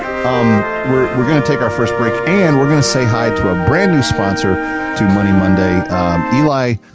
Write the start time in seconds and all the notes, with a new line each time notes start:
0.00 C4 G4 C5 D#5
0.30 A#3
0.60 A3 F4
1.17 A#3 A#4 D5
2.93 D#3 D#4 D#5
3.57 G5
4.74 D#4
5.29 D4
5.88 C4 C5 A5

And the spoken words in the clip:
Um, we're we're going to take our first break, and we're going to say hi to a brand new sponsor to Money Monday. Um, Eli